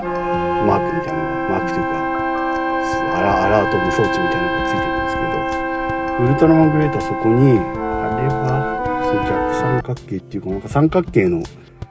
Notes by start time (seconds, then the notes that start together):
0.00 F3 F4 C5 G#5
1.04 C4 E4 G5
7.73 A3 F#5
8.76 B3 D#4
8.82 B4
9.33 A4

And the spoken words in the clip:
マークみたいなのがマークというかアラアラートの装置みたいなのがついてるんですけどウルトラマングレートはそこにあれはそう逆三角形っていうかなんか三角形の